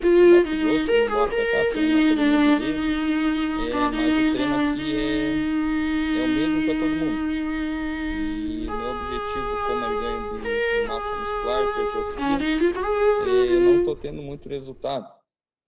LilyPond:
\new Staff \with { instrumentName = "viola" } { \time 4/4 \tempo 4 = 138 f'4 dis'4 ais'8 gis'8 ais'4 | dis'4 d'4 dis'2~ | dis'8 d'8 dis'4 d'4 dis'4~ | dis'1~ |
dis'1 | gis'1 | ais'4 gis'2. | cis'8 dis'8 f'16 fis'16 gis'4 fis'8 f'4 | }